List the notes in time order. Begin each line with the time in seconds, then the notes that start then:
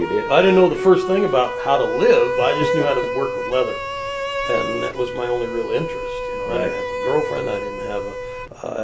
0.00 A#4
0.74 F#4
1.43 B4
3.52 C#5
4.94 B4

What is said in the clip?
you did. I didn't know the first thing about how to live. I just knew how to work with leather, and that was my only real interest. You know, I Right. didn't have a girlfriend. I didn't have a. I